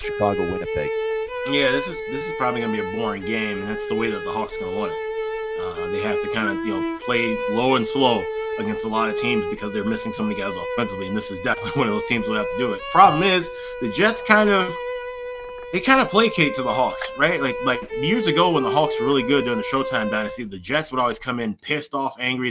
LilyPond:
\new Staff \with { instrumentName = "violin" } { \time 4/4 \tempo 4 = 94 gis'4 a'4 b'4 a'4~ | a'4 gis'2 a'4~ | a'4 gis'4 e'4 b'4 | a'2 gis'4 b'4~ |
b'2 ais'4 b'4 | cis''4 b'2.~ | b'4 c''2 b'4 | a'4 g'8 a'8 b'4 c''4 | }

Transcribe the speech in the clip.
Chicago, Winnipeg. Yeah, this is this is probably going to be a boring game, and that's the way that the Hawks are going to want it. Uh, they have to kind of you know play low and slow against a lot of teams because they're missing so many guys offensively, and this is definitely one of those teams will have to do it. Problem is, the Jets kind of they kind of placate to the Hawks, right? Like like years ago when the Hawks were really good during the Showtime dynasty, the Jets would always come in pissed off, angry.